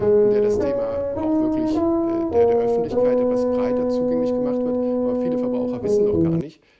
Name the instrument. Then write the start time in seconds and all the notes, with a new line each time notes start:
tuba
0.00 G#3
0.59 C#4
1.16 D#4
1.74 E4
2.31 A#3
2.91 B3
5.83 G#3
6.13 E3